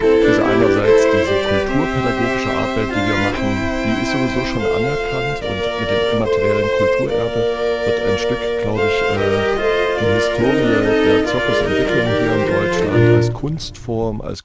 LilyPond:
<<
  \new Staff \with { instrumentName = "violin" } { \time 4/4 \tempo 4 = 144 a'4 g'4 c''4 d''4 | e''2. f''4 | g''2. f''4~ | f''4 d''2 c''4~ |
c''4 d''2.~ | d''4 f''4 dis''2 | d''4 dis''2 d''4 | dis''8 d''4 c''4. ais'4 | }
  \new Staff \with { instrumentName = "viola" } { \time 4/4 e'2 a'8 c''4 b'8 | c''2.~ c''8 b'8 | c''1~ | c''4 ais'2 c''4~ |
c''4 ais'2.~ | ais'4 c''4 ais'4 c''4 | ais'2 a'4 ais'4~ | ais'2~ ais'8 a'8 f'4 | }
  \new Staff \with { instrumentName = "cello" } { \time 4/4 c'8 d'8 e'8 d'8 e'4 g'4~ | g'2. f'4 | e'2. f'4~ | f'1~ |
f'1~ | f'2 g'4 f'4~ | f'4 dis'8 d'8 dis'4 f'4 | dis'8 f'8 g'4 f'8. dis'16 d'4 | }
  \new Staff \with { instrumentName = "tuba" } { \time 4/4 a8 b8 c'8 b8 a4 g4 | c'2. d'4 | c'2. a4~ | a4 ais2 a4~ |
a4 ais2.~ | ais4 a4 g4 a4 | ais4 c'2 ais8 gis8 | g8 f8 dis4 f4 ais,4 | }
>>